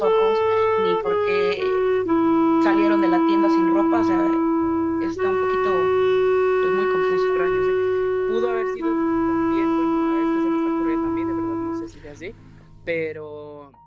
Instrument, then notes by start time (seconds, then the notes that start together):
clarinet
0.00 A4
1.03 G#4
1.57 F#4
2.05 E4
5.15 F#4
8.78 E4